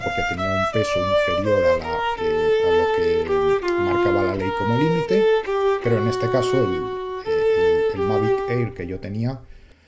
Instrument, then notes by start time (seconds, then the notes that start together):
violin
0.00 F5
0.37 E5
0.72 D5
1.44 C5
1.83 A#4
2.17 A4
3.26 G4
3.62 F4
4.39 A#4
5.08 A4
5.45 G4
5.83 F#4
7.24 A4
7.95 G4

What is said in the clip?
porque tenía un peso inferior a, eh, lo que marcaba la ley como límite, pero en este caso eh, el, el, Mavic Air que yo tenía